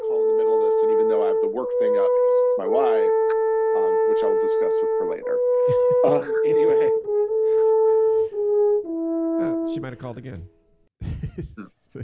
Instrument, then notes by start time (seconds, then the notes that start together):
horn
0.00 A4
1.60 B4
2.62 A4
5.21 B4
6.25 A4
7.04 G#4
7.27 A4
8.32 G#4
8.84 E4